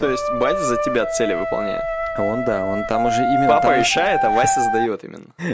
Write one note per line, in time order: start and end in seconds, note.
0.00 0.97 D5
0.98 2.90 E5
2.90 3.87 F5
3.89 4.86 G5